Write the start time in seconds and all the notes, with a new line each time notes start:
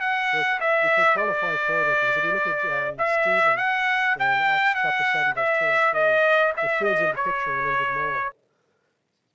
0.00 F#5
0.60 E5
1.16 D5
2.98 E5
3.57 F#5
4.19 G5
4.74 F#5
5.35 E5
5.93 D#5
6.56 E5
6.83 D#5
7.16 C#5